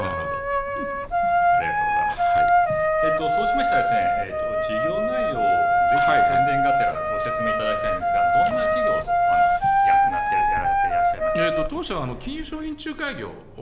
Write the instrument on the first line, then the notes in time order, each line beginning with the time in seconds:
flute
0.00 C#5
1.10 F5
1.60 G#5
2.17 F5
2.65 D#5
3.20 F5
4.28 D#5
5.33 F5
6.92 D#5
7.99 F5
8.49 D#5
9.06 F5
9.60 G5
10.09 G#5
10.62 G5
10.89 F5
11.17 D#5